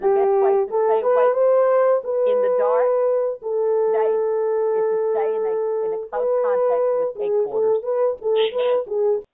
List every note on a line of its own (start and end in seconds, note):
0.01 0.69 G4
0.70 1.02 A4
1.02 1.33 B4
1.33 2.01 C5
2.04 3.40 B4
3.42 6.12 A4
6.12 7.14 B4
7.15 7.49 G#4
7.51 7.82 A4
7.82 8.16 B4
8.21 8.52 A4
8.52 8.86 B4
8.86 9.20 G#4